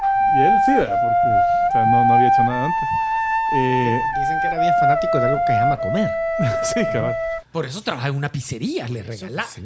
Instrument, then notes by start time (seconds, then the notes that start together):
flute
0.00 G5
0.87 F5
1.68 G5
2.48 A5
4.12 G5
4.55 F5
4.94 E5
5.34 F5
5.76 E5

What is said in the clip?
Y, él sí, ¿verdad? porque o sea, no, no había hecho nada antes. Eh, Dicen que era bien fanático de algo que se llama comer. sí, cabal. Por eso trabajaba en una pizzería, le regalaba.